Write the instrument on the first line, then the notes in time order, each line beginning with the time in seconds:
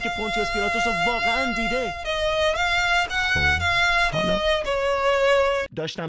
violin
0.00 F5
2.04 D#5
2.55 F5
3.09 F#5
3.59 F5
4.12 D#5
4.65 C#5